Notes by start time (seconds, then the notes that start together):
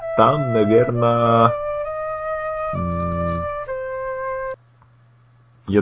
0.00 E5
0.93 D5
1.83 D#5
2.74 D5
3.67 C5